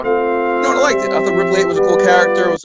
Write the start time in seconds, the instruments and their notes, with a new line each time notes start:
0.00 tuba A3, trombone C4, horn F4, trumpet F5
0.88 tuba G3, horn G4, trumpet E5
1.29 tuba F3
1.73 tuba G3, trombone B3, trumpet D5
2.16 horn F4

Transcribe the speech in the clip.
you know, what, I liked it. I thought Ripley 8 was a cool character. It was